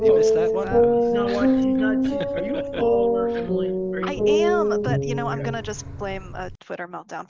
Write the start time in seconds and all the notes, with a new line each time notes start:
0.00 A3
0.71 A#3
1.39 C4
2.08 C#4
2.79 A#3
3.47 F#3
4.17 G#3
4.87 C#3